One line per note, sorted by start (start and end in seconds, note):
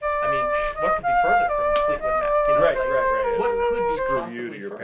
0.01 0.75 D5
0.75 0.99 D#5
1.02 1.48 F5
1.48 1.97 D5
2.00 2.21 D#5
2.21 2.71 D5
2.74 3.23 C5
3.23 3.96 A#4
3.96 4.21 C5